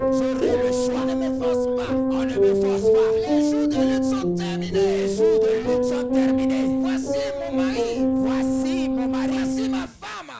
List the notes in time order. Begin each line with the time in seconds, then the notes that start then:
0.00 C4
0.48 B3
0.94 C4
1.40 B3
1.87 C4
2.35 G3
2.81 A3
3.26 D4
3.74 C4
4.21 F3
4.72 G3
5.16 A3
5.64 B3
6.09 C4
7.05 C#4
7.51 C4
7.75 A#3
7.95 C4